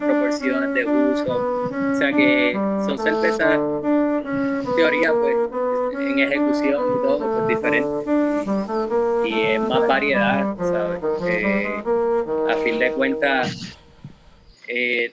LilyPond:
\new Staff \with { instrumentName = "bassoon" } { \time 4/4 \tempo 4 = 142 d'4 cis'4 d'4 b4 | cis'4 d'4 g4 a4 | d4 d'4 cis'4 b4 | ais4 b4 cis'4 d'4 |
b4 a4 d4 d'4 | g8 a8 ais4 a4 ais8 gis8 | g4 f4 dis8 f8 g8 gis8 | ais4 dis2. | }